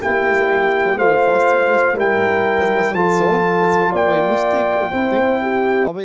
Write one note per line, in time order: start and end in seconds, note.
0.00 0.97 A#3
0.00 0.98 E4
0.00 0.97 G4
0.00 0.98 G5
0.97 1.95 A3
0.97 1.95 F4
0.97 1.95 C5
0.97 1.96 F5
1.95 2.93 G3
1.95 2.93 E4
1.95 2.93 A#4
1.95 2.94 G5
2.93 3.92 F3
2.93 4.92 F4
2.93 3.91 A4
2.93 3.92 A5
3.91 4.91 A#3
3.91 4.90 D5
3.91 5.87 G5
4.90 5.87 C4
4.90 5.87 E4
4.90 5.39 C5
5.41 5.87 G4